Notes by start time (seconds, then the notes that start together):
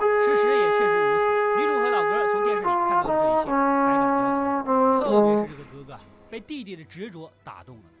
0.00 G#4
2.63 F4
3.06 D#4
3.46 C#4
4.64 C4
5.06 G#3